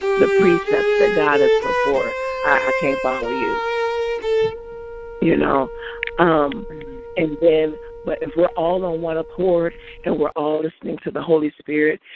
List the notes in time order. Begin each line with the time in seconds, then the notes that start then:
0.01 G4
0.65 G#4
1.29 A4
1.61 B4
1.94 C5
3.22 A#4
4.21 A4
4.53 A#4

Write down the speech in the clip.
the precepts that God has put forth. I, I can't follow you. You know, um, and then but if we're all on one accord and we're all listening to the Holy Spirit,